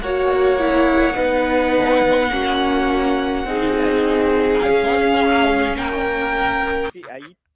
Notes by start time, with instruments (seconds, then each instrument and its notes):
0.00 cello A#3, viola F#4, violin C#5 F#5
0.59 viola E4
1.13 cello B3, viola D#4, violin B4
2.30 cello A#3, viola C#4, violin F#4
3.44 cello C4, viola D#4, violin G#4
4.60 cello C#4, viola C#4, violin F5
5.77 cello A#3, violin A#4 G5